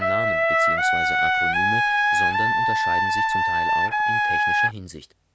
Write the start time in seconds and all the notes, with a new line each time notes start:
0.00 E5
0.77 F#5
1.53 G#5
2.31 A5
3.90 G#5